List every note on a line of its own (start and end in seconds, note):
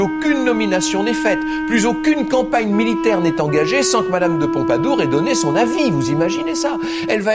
0.00 2.66 D#4
2.68 3.44 E4
3.44 4.17 F#4
4.17 7.21 E4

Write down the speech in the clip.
aucune nomination n'est faite, plus aucune campagne militaire n'est engagée sans que Madame de Pompadour ait donné son avis. Vous imaginez ça Elle va